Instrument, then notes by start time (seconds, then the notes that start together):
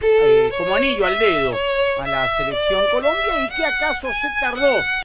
violin
0.01 A4
0.50 C#5
1.01 E5
1.51 C#5
2.05 E5
2.51 D5
3.02 E5
3.50 F#5
4.04 G#5
4.55 F#5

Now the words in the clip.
eh, como anillo al dedo a la selección Colombia y que acaso se tardó